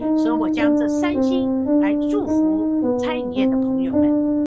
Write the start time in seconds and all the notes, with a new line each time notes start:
0.00 D#4
0.58 D4
1.14 C4
1.65 D4
2.26 D#4
2.82 B3
3.35 C4
3.92 D4